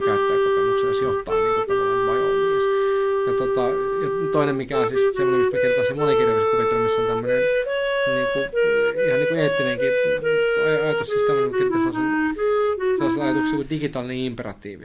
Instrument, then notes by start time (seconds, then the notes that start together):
clarinet
0.00 G4
1.27 A4
1.67 G4
4.70 A4
4.92 G4
5.12 F#4
5.51 B4
5.96 A4
7.24 B4
7.65 C#5
8.52 A#4
8.94 B4
9.37 C#5
9.77 B4
10.21 A#4
11.07 G#4
11.50 F#4
11.69 E4
11.91 D#4
12.34 G#4
12.77 F#4
12.97 E4
13.17 D#4